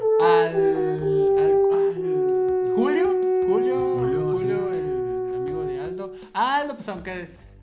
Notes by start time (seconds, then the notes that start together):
0.00 A4
0.52 G4
0.74 F#4
1.01 G4
1.95 F#4